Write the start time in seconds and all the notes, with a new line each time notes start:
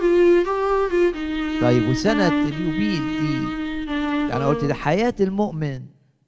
0.00 F4
0.45 G4
0.90 F4
1.13 D#4
2.04 D4
2.51 D#4
3.87 D4
4.31 A#3